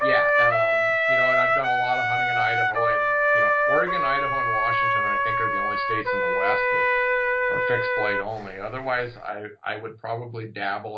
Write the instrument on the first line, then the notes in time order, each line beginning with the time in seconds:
trumpet
0.00 D5
0.51 E5
1.63 F#5
2.74 D5
3.86 C#5
6.05 B4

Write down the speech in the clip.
Yeah, um, you know, and I've done a lot of hunting in Idaho, and you know, Oregon, Idaho, and Washington, I think, are the only states in the West that are fixed blade only. Otherwise, I I would probably dabble.